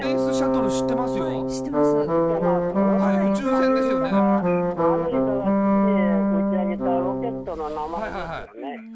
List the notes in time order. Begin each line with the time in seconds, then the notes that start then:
0.00 C3
1.71 D3
2.06 E3
2.39 F3
2.73 G3
3.42 C4
4.09 G3
4.41 F3
4.75 E3
5.09 C3
5.43 G3
6.77 C3